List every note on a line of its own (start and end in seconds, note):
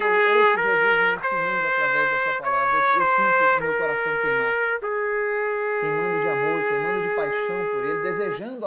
0.00 0.56 G#4
0.56 1.16 A#4
1.23 2.43 C5
2.43 2.99 C#5
2.99 3.59 C5
3.60 4.80 A#4
4.82 8.40 G#4